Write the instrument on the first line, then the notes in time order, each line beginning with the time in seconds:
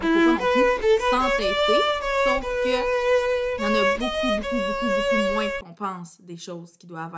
violin
0.01 E4
0.39 B4
0.81 A4
0.99 B4
1.20 C#5
1.41 D5
2.00 C#5
2.41 B4
3.58 C#5
4.00 D#5
4.42 C#5